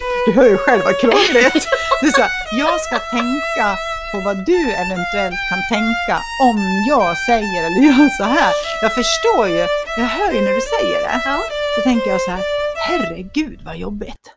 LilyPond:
\new Staff \with { instrumentName = "violin" } { \time 4/4 \tempo 4 = 146 b'4 cis''2 fis''4 | e''4 fis''4 dis''4 e''4~ | e''2. a''4 | f''4 g''4 f''4 ais''4 |
a''4 g''4 a''4 g''4 | d''4 e''2 d''4 | e''4 c''4 d''4 e''4 | d''4 c''4 d''4 e''4 | }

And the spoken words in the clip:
Du hör ju själv vad krångligt. Det är så här, jag ska tänka på vad du eventuellt kan tänka om jag säger eller gör så här. Jag förstår ju, jag hör ju när du säger det. ja, Så tänker jag så här, herregud vad jobbigt.